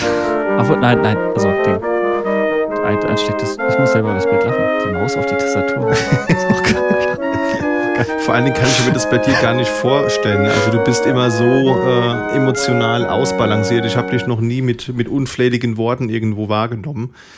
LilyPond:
<<
  \new Staff \with { instrumentName = "trumpet" } { \time 4/4 \tempo 4 = 134 ais'2. dis''4 | d''4 dis''4 c''2 | f''4 fis''8 f''8 dis''4 f''4~ | f''4 fis''4 a''4 gis''4 |
ais''4 gis''4 g''2 | gis''2 dis''4 f''4 | fis''4 gis''4 ais''4 fis''4 | f''4 fis''2. | }
  \new Staff \with { instrumentName = "horn" } { \time 4/4 f'4 g'4 ais'4. c''8 | ais'2 gis'4. g'8 | c''4 ais'4. gis'4.~ | gis'4 a'8 b'8 cis''4 d''4 |
cis''4 b'8 ais'2~ ais'8 | c''2. cis''4~ | cis''4 b'4 ais'4 gis'4~ | gis'4 ais'2. | }
  \new Staff \with { instrumentName = "horn" } { \time 4/4 d'2 g'8 dis'8 g'4 | f'4 dis'2. | c'4 cis'4 dis'4 cis'4~ | cis'2 fis'2 |
e'4 f'4 dis'2~ | dis'2 gis'2 | cis'8 dis'8 f'4 fis'4 dis'4 | cis'1 | }
  \new Staff \with { instrumentName = "bassoon" } { \time 4/4 ais8 a8 g4 dis8 f8 g8 a8 | ais8 gis8 g8 dis8 gis2 | a4 ais4 c'4 cis'4~ | cis'4 a8 gis8 fis4 b4 |
cis'4 d'4 dis'4 dis4 | gis2. cis'8 b8 | ais4 gis4 fis4 gis4 | cis4 fis2. | }
>>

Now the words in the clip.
Obwohl, nein, nein, also den ein, ein, schlechtes, ich muss selber über das Bild lachen. Die Maus auf die Tastatur hauen. Ist auch geil. Vor allen Dingen kann ich mir das bei dir gar nicht vorstellen. Also du bist immer so äh, emotional ausbalanciert. Ich habe dich noch nie mit, mit unflätigen Worten irgendwo wahrgenommen.